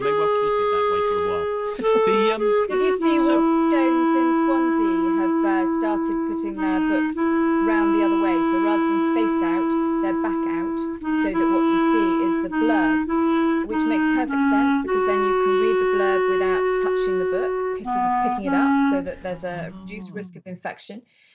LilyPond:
\new Staff \with { instrumentName = "clarinet" } { \time 4/4 \tempo 4 = 101 gis'2. a'4 | gis'8 fis'8 e'2.~ | e'2. dis'4 | e'1~ |
e'2~ e'8 dis'8 e'4~ | e'4 dis'4 e'4 dis'4 | cis'4 fis'2.~ | fis'2 b4 cis'4 | }